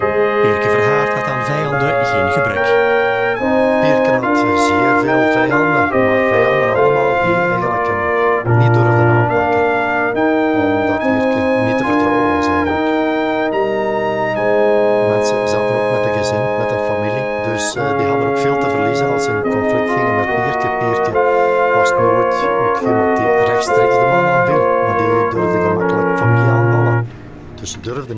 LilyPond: <<
  \new Staff \with { instrumentName = "trumpet" } { \time 4/4 \tempo 4 = 71 dis''2 f''4 g''4 | gis''4 f''4 g''8 f''8 dis''4 | f''4 d''4 ais'4 f''4 | g''4 gis''2 g''4 |
ais''4 gis''2.~ | gis''4 f''2 dis''4~ | dis''4 f''4 cis''4 dis''4 | f''4 cis''4 c''8 ais'4. | }
  \new Staff \with { instrumentName = "horn" } { \time 4/4 c''2 cis''2 | c''4 ais'2 c''4~ | c''4 ais'4 f'4 ais'4~ | ais'4 c''4 ais'2~ |
ais'4 c''2.~ | c''4 gis'2. | ais'4 c''4. ais'8 a'8 ais'8 | c''4. ais'8 a'4 f'4 | }
  \new Staff \with { instrumentName = "trombone" } { \time 4/4 gis'2. ais'4 | dis'4 f'4 dis'8 f'8 g'4 | f'2 d'2 | dis'2 f'4 dis'4~ |
dis'1~ | dis'4 cis'2 dis'8 f'8 | fis'4 f'2 fis'4 | f'2 dis'8 cis'4. | }
  \new Staff \with { instrumentName = "tuba" } { \time 4/4 gis2 cis'4 ais4 | c'4 d'4 dis'8 d'8 c'8 ais8 | a8 f8 ais4 ais,4 ais4 | dis'8 d'8 c'4 d'4 dis'4 |
g4 gis2.~ | gis4 cis4 cis'4 c'4 | ais4 a4 ais8 cis'8 c'8 ais8 | a8 f8 ais4 f4 ais,4 | }
>>